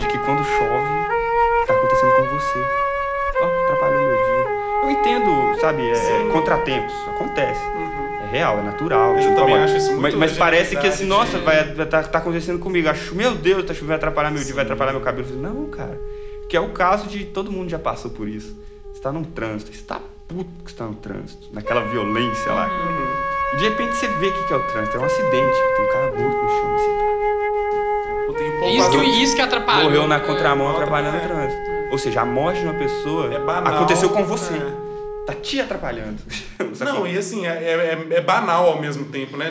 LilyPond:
\new Staff \with { instrumentName = "flute" } { \time 4/4 \tempo 4 = 54 gis'4 ais'8 c''8 cis''4 c''4 | gis'4 ais'4 gis'2 | g'4 gis'2.~ | gis'1~ |
gis'2.~ gis'8 cis''8~ | cis''2~ cis''8 c''4 gis'8~ | gis'4. ais'4 gis'4.~ | gis'1 | }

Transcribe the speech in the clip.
de que quando chove, tá acontecendo com você. Ó, atrapalhou meu dia. Eu entendo, sabe, é, Sim. contratempos, acontece. É real, é natural. Mas te eu também acho isso muito Mas, mas parece que assim, nossa, de- vai, vai tá, tá acontecendo comigo. Acho, meu Deus, tá chovendo, vai atrapalhar meu dia, vai atrapalhar meu cabelo. Não, cara. Que é o caso de todo mundo já passou por isso. Você tá num trânsito, você tá puto que você tá no trânsito, naquela violência lá. Uhum. E de repente você vê o que é o trânsito. É um acidente, tem um cara morto no chão. E você tá, Puta que É isso, que, isso que atrapalha. morreu na É. contramão Não, atrapalhando é. o trânsito. Ou seja, a morte de uma pessoa É banal, aconteceu com você. é. Tá te atrapalhando. Não, e assim, é, é, é banal ao mesmo tempo, né?